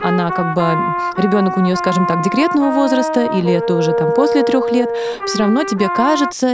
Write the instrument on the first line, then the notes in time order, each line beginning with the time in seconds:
trombone
0.00 G#4
0.28 F#4
0.58 F4
1.15 F#4
1.73 F4
2.60 D#4
3.43 A#3
5.19 G4
5.77 F4